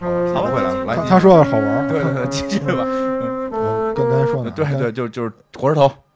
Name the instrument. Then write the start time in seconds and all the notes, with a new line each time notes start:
bassoon
0.00 F3
0.43 C4
0.86 G#3
1.32 C#4
2.16 C#3
2.64 C4
3.50 A3
3.94 A#3